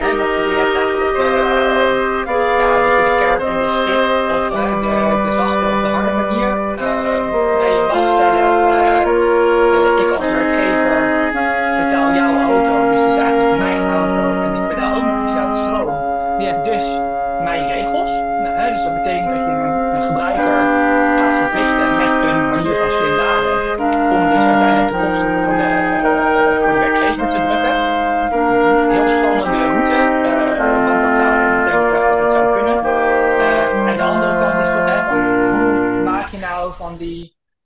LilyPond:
<<
  \new Staff \with { instrumentName = "flute" } { \time 4/4 \tempo 4 = 53 dis''2 f''4 dis''4 | d''2 dis''4 f''4 | cis''4 dis''4 f''2 | dis''2 f''2~ |
f''2. dis''4~ | dis''4 f''4 g''2 | f''2 dis''2 | d''4 c''2 ais'4 | }
  \new Staff \with { instrumentName = "oboe" } { \time 4/4 ais'4 c''4 d''4 c''4 | b'2 c''2 | ais'4 gis'2 ais'4~ | ais'4 gis'2.~ |
gis'2 g'2 | c''4 ais'4. gis'8 ais'8 g'8 | c''4 ais'8 gis'8 g'4 f'4~ | f'4 g'4 f'2 | }
  \new Staff \with { instrumentName = "clarinet" } { \time 4/4 g'2 gis'4 g'4~ | g'2. f'4~ | f'4 dis'4 cis'2~ | cis'4 c'4 cis'2~ |
cis'2 d'4 dis'4 | gis'4 d'4 dis'2~ | dis'4 d'4 dis'4 c'4 | ais4. a16 g16 a4 d'4 | }
  \new Staff \with { instrumentName = "bassoon" } { \time 4/4 dis'4 c'4 b4 c'4 | g2 c'8 ais8 a4 | ais4 c'4 cis'4 ais4 | fis4 gis4 cis2~ |
cis4 c'4 b4 c'4 | gis4. g8 f4 dis4 | gis4 ais4 c'4 a4 | ais4 dis4 f4 ais,4 | }
>>